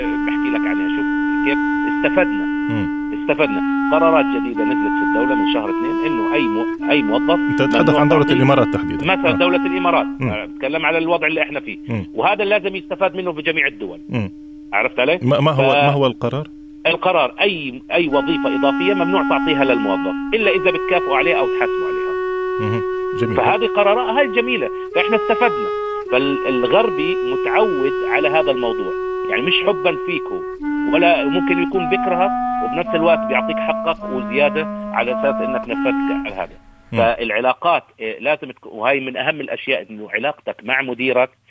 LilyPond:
\new Staff \with { instrumentName = "clarinet" } { \time 4/4 \tempo 4 = 53 d'2. cis'4 | d'4 e'4 d'2 | cis'4 d'2.~ | d'1 |
cis'2 fis'2~ | fis'2 gis'4 fis'4~ | fis'2. d'8 cis'8 | b4 a4 gis4 a8 cis'8 | }